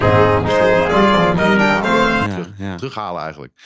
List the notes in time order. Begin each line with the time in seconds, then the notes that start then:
0.00 G#2 C4 D#4 G#4
0.43 G#3 D#4 G#4 C5
0.89 G3 F4 D5
1.15 F3
1.36 G3 D#4 A#4 D#5
1.57 D4 G5
1.82 A3 C4 C5 F5